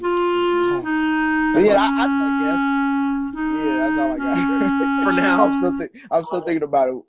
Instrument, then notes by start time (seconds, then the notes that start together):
clarinet
0.00 F4
0.82 D#4
1.68 C#4
3.33 D#4
4.16 C#4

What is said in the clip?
But yeah, I, I, I guess. yeah, that's all I got. For now. I'm still think, I'm still thinking about it.